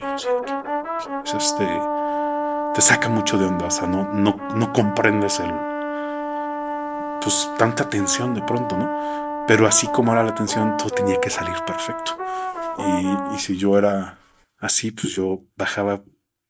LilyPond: \new Staff \with { instrumentName = "trombone" } { \time 4/4 \tempo 4 = 143 cis'8 b8 cis'8 d'8 e'8 cis'8 d'4~ | d'1~ | d'2~ d'8 cis'4 d'8~ | d'1~ |
d'2. cis'4 | d'2. e'8 d'8 | e'4 d'4 b4 e'4~ | e'4 fis'4 e'8 d'8 cis'4 | }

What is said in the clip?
Y yo decía, que es este, te saca mucho de onda, o sea, no, no, no comprendes el, pues tanta tensión de pronto, ¿no? Pero así como era la tensión, todo tenía que salir perfecto. Y, y si yo era así, pues yo bajaba